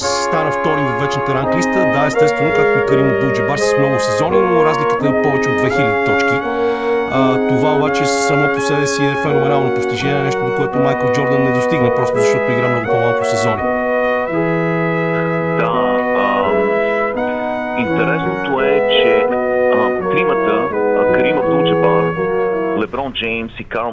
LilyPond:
<<
  \new Staff \with { instrumentName = "trumpet" } { \time 4/4 \tempo 4 = 84 cis''2 dis''4 f''4 | dis''2 cis''4 dis''4 | f''4 fis''2 f''4 | gis''4 fis''2 dis''4~ |
dis''4 e''4 fis''8 e''8 dis''4 | e''2 dis''4 e''4 | fis''2 e''4 dis''4 | cis''4 b'4 cis''2 | }
  \new Staff \with { instrumentName = "horn" } { \time 4/4 gis'2. cis''4~ | cis''4 c''4 ais'4 gis'4~ | gis'4 ais'4 gis'2~ | gis'4 fis'4 ais'4 b'4~ |
b'2 cis''4 b'4~ | b'1~ | b'4. ais'8 gis'4 fis'4~ | fis'8 e'8 dis'4 gis'4 fis'8 e'8 | }
  \new Staff \with { instrumentName = "trombone" } { \time 4/4 f'2 dis'4 ais'4~ | ais'4 gis'4 f'4 dis'4 | cis'2 dis'4 cis'4~ | cis'2 fis'2~ |
fis'4 gis'4 fis'2 | gis'2 fis'4 e'4 | dis'4 cis'4 b2 | ais4 b2 ais4 | }
  \new Staff \with { instrumentName = "tuba" } { \time 4/4 cis'2 c'4 ais8 gis8 | g4 gis4 ais4 c'4 | cis'4 ais4 c'4 cis'4~ | cis'4 ais4 fis4 b4~ |
b8 ais8 gis4 ais4 b4 | e2 b4 gis4 | b4 e8 fis8 gis8 ais8 b4 | fis4 gis8 fis8 e4 fis4 | }
>>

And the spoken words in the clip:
стана втори в вечната ранглиста. Да, естествено, както и Карим Абдул-Джебар с много сезони, но разликата е повече от 2000 точки. А, това обаче само по себе си е феноменално постижение, нещо до което Майкъл Джордан не достигна, просто защото игра много по-малко сезони. Да, ам, интересното е, че а, тримата, а, Карим Абдул-Джабар, Леброн Джеймс и Карл